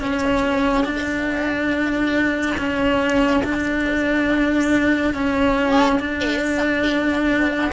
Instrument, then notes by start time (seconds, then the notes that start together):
cello
0.00 C#4
0.84 D4
2.57 C#4
3.43 D4
5.14 C#4
5.99 D4